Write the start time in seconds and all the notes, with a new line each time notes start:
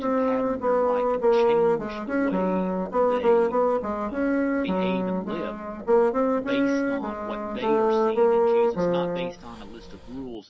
0.00 C4
0.60 B3
1.21 A#3
1.78 G#3
2.07 C#4
2.31 F#3
2.91 B3
3.22 A#3
3.50 B3
3.82 G#3
4.10 C#4
4.67 F#3
5.25 G#3
5.86 A#3
6.12 C4
6.44 C#4
7.01 G#3
7.61 A3
8.14 A#3
8.75 F3